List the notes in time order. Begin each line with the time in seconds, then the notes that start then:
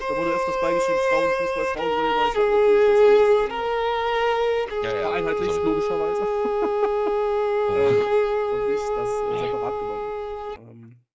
0.00 C5
1.77 A#4
2.34 G#4
3.50 A#4
4.70 G#4